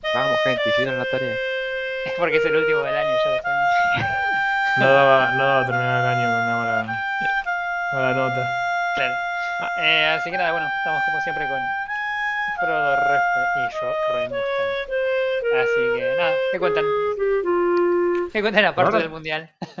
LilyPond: \new Staff \with { instrumentName = "clarinet" } { \time 4/4 \tempo 4 = 105 dis''4 d''8 c''2~ c''8 | ais'4 dis''4 f''4 g''4~ | g''2 f''2 | g''4 f''2.~ |
f''2 g''2~ | g''8. gis''4~ gis''16 f''2 | dis''4 cis''4 c''4 ais'4 | c''4 gis'4 g'8 f'4. | }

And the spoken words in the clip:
Vamos, gente. Hicieron la tarea. Porque es el último del año, ya lo sabemos. No daba, no daba terminar el año con una mala, mala nota. Claro. Ah. Eh, así que nada, bueno, estamos como siempre con Frodo Refe y yo, Roy Mustang. Así que nada, ¿qué cuentan? ¿Qué cuentan aparte Ahora- del mundial?